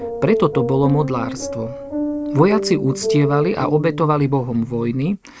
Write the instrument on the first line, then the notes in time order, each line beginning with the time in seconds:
tuba
0.00 A#3
0.24 A3
0.53 A#3
0.81 C4
1.39 C#4
1.90 D4
2.46 G3
3.02 A3
3.59 D3